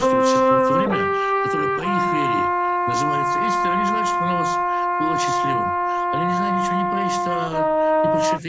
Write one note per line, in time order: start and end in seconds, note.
0.00 0.89 C4
0.90 1.81 G4
1.82 7.50 F4
7.50 8.38 D#4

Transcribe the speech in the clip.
что вот сейчас какое-то время, которое по их вере называется истиной, они желают, чтобы оно у вас было счастливым. Они не знают ничего ни про Иштар, ни про что-то.